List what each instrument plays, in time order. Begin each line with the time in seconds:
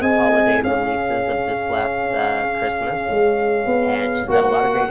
0.00 tuba C4, trombone G#4, horn D#5, trumpet G#5
0.62 tuba C#4, horn C#5, trumpet F5
3.09 tuba G#3
3.65 tuba B3
4.27 tuba A#3, trombone F#4, trumpet F#5